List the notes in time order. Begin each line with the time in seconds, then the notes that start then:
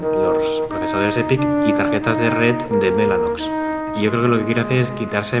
0.00 D#3
0.68 D#4
1.35 D4
2.00 D#4
2.69 A#3
3.37 D#4
4.04 G#3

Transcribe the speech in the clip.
los procesadores EPIC y tarjetas de red de Mellanox. Y yo creo que lo que quiere hacer es quitarse